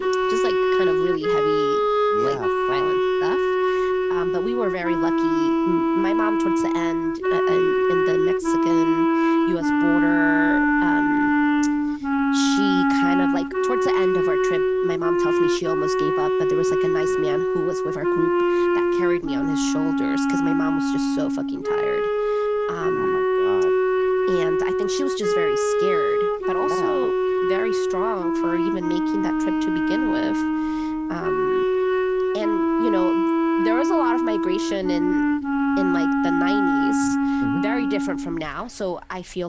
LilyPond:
\new Staff \with { instrumentName = "clarinet" } { \time 4/4 \tempo 4 = 50 fis'4 gis'4 fis'2 | e'2 fis'4 e'4 | d'2 cis'4~ cis'16 fis'8.~ | fis'8 f'8 fis'2 f'4 |
cis'2 gis'4 fis'4~ | fis'4 gis'4 fis'4. e'8 | dis'2 fis'4 e'4~ | e'4 d'8 cis'2~ cis'8 | }